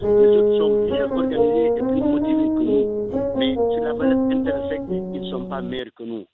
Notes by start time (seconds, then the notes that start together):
0.01 G#3
0.90 C#4
1.10 C4
1.35 A#3
1.79 C4
2.00 D4
2.21 D#4
2.65 G#3
3.12 C#4
3.34 C4
3.56 A#3
4.00 C4
4.44 C#4
4.87 F#3